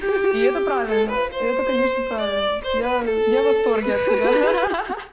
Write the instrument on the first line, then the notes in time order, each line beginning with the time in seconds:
violin
0.00 G4
0.88 A4
1.08 B4
1.31 C5
2.18 D5
2.63 C5
2.82 B4
3.06 A4
3.81 B4